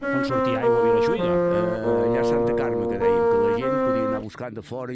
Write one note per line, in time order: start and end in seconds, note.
0.01 0.29 C#4
0.29 0.59 C4
0.61 1.16 A#3
1.16 1.76 F3
1.81 2.99 A#2
2.99 3.59 A#3
3.59 4.19 C4